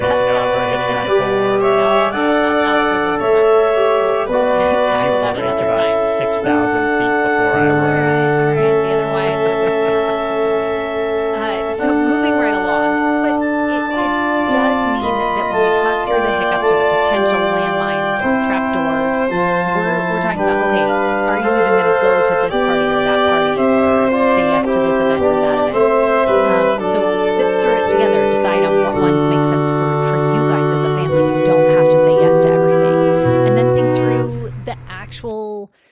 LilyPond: <<
  \new Staff \with { instrumentName = "clarinet" } { \time 4/4 \tempo 4 = 56 d''4. e''8 fis''4 e''4 | d''4 e''4 fis''2 | e''2. fis''4~ | fis''8 a''4. b''8 a''8 g''8 a''8 |
g''2 a''4 g''8 f''8~ | f''4 g''4 e''8 d''8 c''8 d''8 | e''4 d''8 c''8 b'4 a'4~ | a'4 b'4 g'4 fis'4 | }
  \new Staff \with { instrumentName = "violin" } { \time 4/4 b'4. cis''8 d''4 cis''4 | b'4 a'2.~ | a'1~ | a'4 d''4 dis''4 d''4~ |
d''4 c''2 b'4 | c''4 d''4 c''4 g'4 | c''8 b'8 a'4. g'8 fis'4~ | fis'2~ fis'8 e'4 dis'8 | }
  \new Staff \with { instrumentName = "trombone" } { \time 4/4 fis'4 g'4 a'4. g'8 | fis'4 e'4 d'2 | cis'2. d'4~ | d'4 f'2.~ |
f'4 e'4 f'8 e'8 d'4 | a'4 g'4. f'8 e'8 d'8 | c'4 d'2.~ | d'4 b2. | }
  \new Staff \with { instrumentName = "tuba" } { \time 4/4 b4 g4 d'4 a4 | b4 cis'4 d'4 d4 | a2. d'4~ | d'4. c'8 ais8 a8 ais8 a8 |
g4 c'4 f4 g4 | a4 b4 c'4. b8 | a8 g8 fis4 g4 d4~ | d4 dis4 e4 b,4 | }
>>